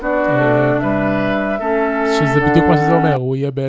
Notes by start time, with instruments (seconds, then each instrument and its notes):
0.00 bassoon B3, clarinet D4, oboe F#4, flute D5
0.38 bassoon A3
0.79 bassoon G3, oboe B4, flute E5
1.59 bassoon A3, clarinet C#4, oboe A4
2.37 bassoon D3, clarinet D4, flute F#5
2.77 clarinet C#4